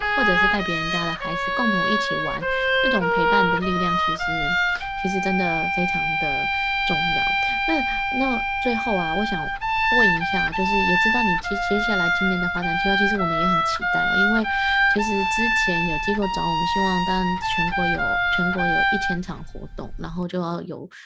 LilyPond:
\new Staff \with { instrumentName = "oboe" } { \time 4/4 \tempo 4 = 100 gis'4 dis''4 cis''2 | c''4 ais'4 dis''4 f''4 | g''1~ | g''1 |
a''4 g''8 a''4. f''4~ | f''4 g''4 e''4 f''4 | g''4 a''2 ais''4~ | ais''4 a''8 g''8 f''4 g''4 | }